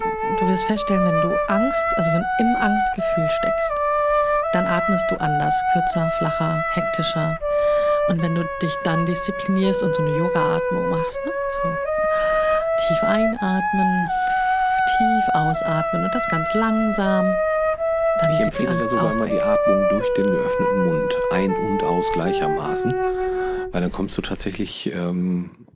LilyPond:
\new Staff \with { instrumentName = "flute" } { \time 4/4 \tempo 4 = 81 a'4 d''4 e''4 fis''4 | e''4 d''4 e''4 fis''4 | e''2 d''4 cis''4~ | cis''4 b'2 cis''4 |
dis''4 e''4 gis''4 fis''4~ | fis''4 e''2 dis''4 | e''4 cis''4 d''4 b'4~ | b'4 a'4 g'8 fis'4. | }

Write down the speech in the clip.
du wirst feststellen, wenn du Angst, also wenn im Angstgefühl steckst, dann atmest du anders, kürzer, flacher, hektischer. Und wenn du dich dann disziplinierst und so eine Yoga-Atmung machst, ne, so tief einatmen, tief ausatmen und das ganz langsam, dann Ich empfehle da sogar immer weg. die Atmung durch den geöffneten Mund, ein und aus gleichermaßen, weil dann kommst du tatsächlich ähm,